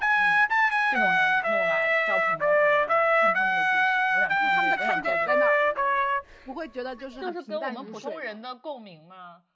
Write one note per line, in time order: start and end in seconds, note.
0.00 0.48 G#5
0.50 0.70 A5
0.70 0.94 G#5
0.95 1.43 F#5
1.43 2.39 E5
2.40 2.88 D5
2.88 3.34 E5
3.34 4.29 F#5
4.29 4.77 G5
4.77 5.01 F#5
5.04 5.27 E5
5.27 5.75 D5
5.76 6.24 C#5